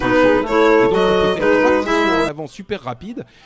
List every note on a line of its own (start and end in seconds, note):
0.00 0.42 B3
0.00 0.45 D#4
0.00 0.22 F#4
0.00 0.46 B4
0.22 0.45 G#4
0.42 0.88 A3
0.42 0.91 E4
0.42 1.39 A4
0.42 0.92 C#5
0.91 1.38 F#3
0.91 1.37 F#4
0.91 1.39 D#5
1.38 2.29 G#3
1.38 1.84 D#4
1.38 1.62 G#4
1.38 1.85 B4
1.63 1.84 F#4
1.84 2.29 E4
1.84 2.07 G#4
1.84 2.29 E5
2.08 2.29 A#4